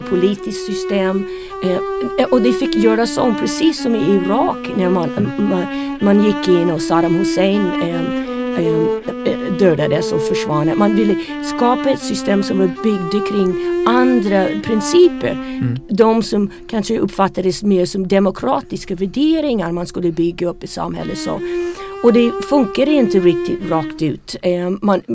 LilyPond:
\new Staff \with { instrumentName = "viola" } { \time 4/4 \tempo 4 = 80 b8 fis'4. g'4 fis'8 e'8 | d'4 cis'4 b4 cis'4 | d'4 e'4 d'8 c'8 b8 a8 | b4 a4 e'4 d'4 |
c'4 g'4 f'4 dis'8 d'8 | c'4 f'2.~ | f'1 | dis'8 f'8 g'4. f'4 dis'8 | }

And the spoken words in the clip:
politiskt system. Eh, och det fick göras om precis som i Irak när man, mm. man, man gick in och Saddam Hussein eh, eh, eh, dödades och försvann. Man ville skapa ett system som var byggt kring andra principer. Mm. De som kanske uppfattades mer som demokratiska värderingar man skulle bygga upp i samhället. Så. Och det funkar inte riktigt rakt ut. Eh, man